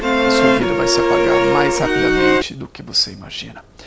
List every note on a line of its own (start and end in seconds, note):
0.00 0.61 A3
0.00 0.60 C4
0.00 0.59 C5
0.00 0.61 F5
0.59 1.81 A#3
0.59 1.81 F4
0.59 2.11 A#4
0.59 1.82 C#5
1.81 2.42 D#4
1.81 2.42 F#4
1.81 2.42 F#5
2.15 2.42 C5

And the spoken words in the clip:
a sua vida vai se apagar mais rapidamente do que você imagina.